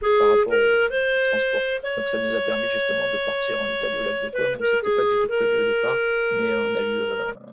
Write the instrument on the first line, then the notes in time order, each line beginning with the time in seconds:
clarinet
0.01 G#4
0.48 A#4
0.90 C5
1.83 C#5
4.33 B4
4.59 A#4
4.82 G#4
5.28 A#4